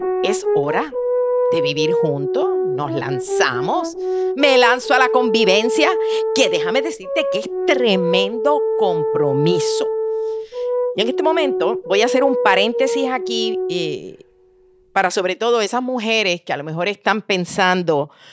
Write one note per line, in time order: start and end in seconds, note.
0.00 0.42 F#4
0.42 0.64 G#4
0.66 0.88 A#4
0.92 1.75 B4
1.75 2.15 A#4
2.15 2.81 F#4
2.84 3.04 E4
3.04 3.26 F#4
3.26 3.48 G4
3.52 3.71 F#4
3.71 3.93 E4
3.94 4.37 F#4
4.37 4.81 B4
4.82 7.01 A4
7.02 7.43 C#5
7.43 7.87 F#4
7.88 8.30 B4
8.30 10.49 A4
10.51 10.95 B4
10.95 11.82 F#4
11.84 12.71 B4
12.71 13.14 A#4
13.14 14.02 F#4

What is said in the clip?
es hora de vivir juntos, nos lanzamos, me lanzo a la convivencia, que déjame decirte que es tremendo compromiso. Y en este momento voy a hacer un paréntesis aquí eh, para sobre todo esas mujeres que a lo mejor están pensando,